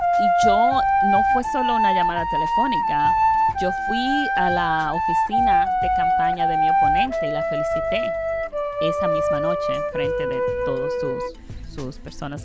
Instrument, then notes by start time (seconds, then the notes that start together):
flute
0.00 F5
0.70 G5
1.41 A5
2.13 A#5
2.82 A5
3.54 G5
4.92 A5
5.31 G5
5.64 F#5
6.37 G5
7.08 E5
8.52 D5
9.92 B4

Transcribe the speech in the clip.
y yo no fue solo una llamada telefónica yo fui a la oficina de campaña de mi oponente y la felicité esa misma noche en frente de todas sus, sus personas